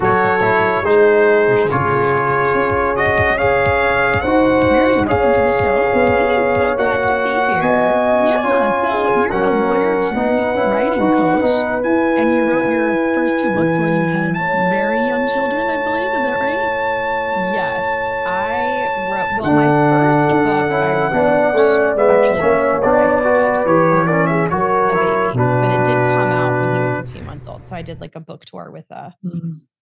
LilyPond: <<
  \new Staff \with { instrumentName = "trumpet" } { \time 4/4 \tempo 4 = 71 cis''4 c''4 cis''4. dis''8 | f''4 fis''4 f''2 | fis''4 gis''2 fis''4~ | fis''2 gis''2~ |
gis''4 a''2.~ | a''2. fis''4~ | fis''2 e''4 d''4 | cis''8 d''16 e''16 cis''4 b'2 | }
  \new Staff \with { instrumentName = "horn" } { \time 4/4 a'4 gis'2. | cis''4 c''4 cis''2~ | cis''4 dis''4 cis''8 gis'8 ais'4 | b'1~ |
b'4 cis''2.~ | cis''2. a'4~ | a'4 d''4. cis''4 b'8~ | b'8 ais'16 gis'16 ais'4 fis'2 | }
  \new Staff \with { instrumentName = "trombone" } { \time 4/4 fis'8 e'8 dis'4 f'4. fis'8 | gis'4 fis'4 gis'2 | fis'2 f'4 cis'4 | dis'8 e'8 fis'8 dis'8 e'2~ |
e'1~ | e'2. d'4~ | d'8 e'8 d'8 cis'8 b8 cis'8 d'8 fis'8 | g'8 cis'8 fis'8 e'8 d'2 | }
  \new Staff \with { instrumentName = "tuba" } { \time 4/4 fis4 gis4 cis4 cis'4~ | cis'4 dis'4 cis'4 b4 | ais4 b4 cis'4 fis4 | b8 cis'8 dis'8 b8 e'2 |
e4 a2.~ | a2. d4 | d'8 cis'8 b8 a8 gis8 ais8 b4 | e4 fis4 b,2 | }
>>